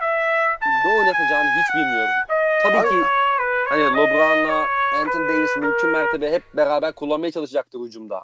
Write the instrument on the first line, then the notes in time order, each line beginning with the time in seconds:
trumpet
0.00 E5
0.60 A5
1.12 G#5
1.68 F#5
2.28 D#5
2.83 C#5
3.38 B4
3.66 C#5
3.94 D#5
4.49 C#5
5.06 B4
5.62 A#4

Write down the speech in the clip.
ne oynatacağını hiç bilmiyorum. Tabii Ay- ki hani LeBron'la Anthony Davis mümkün mertebe hep beraber kullanmaya çalışacaktır hücumda.